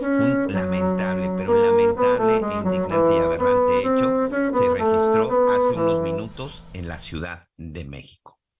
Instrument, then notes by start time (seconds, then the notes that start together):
bassoon
0.00 C#4
0.53 F#3
1.46 A#3
1.95 B3
2.17 A3
2.40 G#3
2.63 F#3
2.89 E3
3.37 B3
3.82 C4
4.30 C#4
4.52 B3
4.78 A3
5.27 B3
5.73 E3